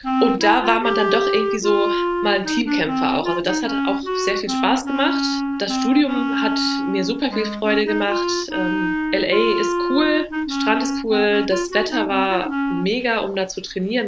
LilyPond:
\new Staff \with { instrumentName = "clarinet" } { \time 4/4 \tempo 4 = 149 c'4 e'8 f'8 g'2 | f'2 dis'8 d'8 c'4 | f'8 dis'8 cis'4 fis'4 c'4 | cis'2 c'4 cis'4~ |
cis'2 gis4 cis'8 dis'8 | f'4 dis'2 f'4~ | f'4. dis'8 cis'4. c'8 | cis'8 f'8 fis'8 dis'8 c'8 f'16 dis'16 cis'4 | }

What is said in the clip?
und da war man dann doch irgendwie so mal ein Teamkämpfer auch. Also das hat auch sehr viel Spaß gemacht. Das Studium hat mir super viel Freude gemacht. Ähm, LA ist cool, Strand ist cool, das Wetter war mega, um da zu trainieren.